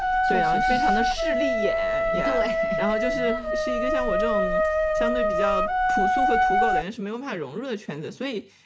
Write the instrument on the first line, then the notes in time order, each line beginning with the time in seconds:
flute
0.00 F#5
1.16 E5
3.42 D#5
5.67 F#5